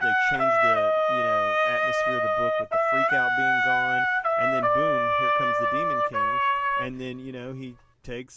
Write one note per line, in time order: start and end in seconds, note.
0.00 0.38 F#5
0.39 0.74 E5
0.74 2.67 D#5
2.71 3.09 E5
3.09 4.23 F#5
4.23 4.62 E5
4.62 6.12 D5
6.12 6.89 C#5